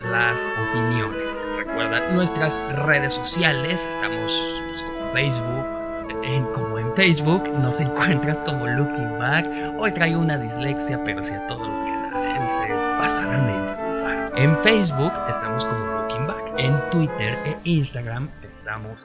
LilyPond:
<<
  \new Staff \with { instrumentName = "flute" } { \time 4/4 \tempo 4 = 109 cis''2 b'4 e''4 | fis''2 gis''2~ | gis''4 e''2 cis''4~ | cis''4 fis''2.~ |
fis''1~ | fis''8 g''8 a''4 g''4 fis''4 | e''2 d''4 e''8 d''8 | cis''2 b'2 | }
  \new Staff \with { instrumentName = "oboe" } { \time 4/4 a'2 b'8 ais'8 gis'4 | cis''4 b'2.~ | b'2. a'4~ | a'1~ |
a'1~ | a'2 b'8 cis''8 d''4 | b'4 a'8 g'8 fis'4 e'4~ | e'2 fis'4 gis'4 | }
  \new Staff \with { instrumentName = "clarinet" } { \time 4/4 fis'4 e'4. dis'8 e'4~ | e'4 dis'4 e'2~ | e'1~ | e'4 d'2.~ |
d'1~ | d'4 e'4 d'8 e'8 d'4~ | d'4 cis'4 d'4 b4 | a2. gis4 | }
  \new Staff \with { instrumentName = "bassoon" } { \time 4/4 fis8 gis8 a4 gis4 cis'8 b8 | a4 b4 e2~ | e4 gis2 a4~ | a4 d2.~ |
d2. d'4~ | d'4 cis'4 b4 ais8 a8 | g4 a4 b4 gis4 | a2 dis4 f4 | }
>>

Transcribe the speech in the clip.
las opiniones. Recuerda nuestras redes sociales. Estamos pues, como Facebook, en, como en Facebook nos encuentras como Looking Back. Hoy traigo una dislexia, pero si a todo lo que da, ¿eh? ustedes pasarán de disculpar. En Facebook estamos como Looking Back. En Twitter e Instagram estamos